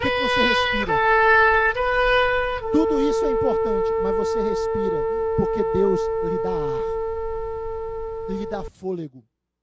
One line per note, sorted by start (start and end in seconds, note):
0.00 0.86 B4
0.87 1.74 A4
1.75 2.61 B4
2.61 8.68 A4